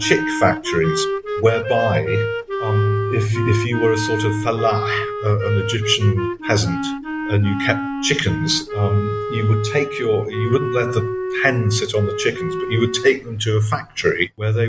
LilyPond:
\new Staff \with { instrumentName = "clarinet" } { \time 4/4 \tempo 4 = 146 dis'4. f'8 g'4 gis'8 ais'8 | c''4 ais'4 g'2 | f'4 dis'2 gis'4~ | gis'4 ais'4 gis'8 fis'8 f'8 dis'8 |
cis'4 dis'4 cis'2 | dis'4 gis'2.~ | gis'4 fis'2.~ | fis'4 gis'4 fis'2 | }